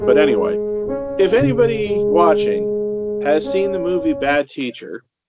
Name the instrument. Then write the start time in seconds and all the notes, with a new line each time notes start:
tuba
0.00 G#3
0.88 C#4
1.39 C#3
1.84 G#3
3.44 C#4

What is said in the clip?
But anyway, if anybody watching has seen the movie Bad Teacher